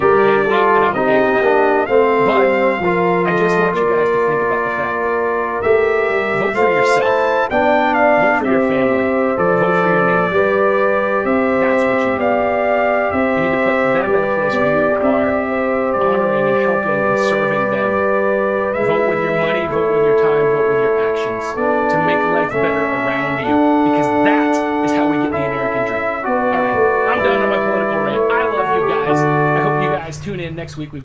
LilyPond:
<<
  \new Staff \with { instrumentName = "trumpet" } { \time 4/4 \tempo 4 = 64 d''4 dis''4 f''4. dis''8 | d''2 e''4 f''8 a''8 | g''8 f''8 e''4 d''2 | e''4 f''4 e''4 d''4 |
e''4 d''2. | e''4 cis''2 d''4 | e''4 fis''2 e''4 | d''2 cis''4 d''4 | }
  \new Staff \with { instrumentName = "horn" } { \time 4/4 ais'8 a'8 g'4 c''4 ais'8 a'8 | ais'2. c''4 | d''4 c''2 b'4 | c''4 d''4 c''4 b'8 d''8~ |
d''8 c''4. b'2~ | b'4 a'2~ a'8 gis'8 | a'1 | b'2~ b'8 a'4. | }
  \new Staff \with { instrumentName = "trombone" } { \time 4/4 g'8 f'8 dis'8 d'8 c'4 f'4~ | f'2 g'4 f'8 e'8 | d'4 g'4 a'4 g'4~ | g'1~ |
g'1 | e'2. d'4 | cis'4 d'2 e'4 | fis'4 e'4. fis'16 g'16 fis'4 | }
  \new Staff \with { instrumentName = "tuba" } { \time 4/4 g4 c'8 ais8 a8 g8 f4 | ais2 a8 g8 a4 | b4 c'4 f4 g4 | c'4 b4 c'4 g8 b8 |
c'4 g2. | gis4 a2 b4 | a4 d'2 cis'4 | b8 a8 g4 a4 d4 | }
>>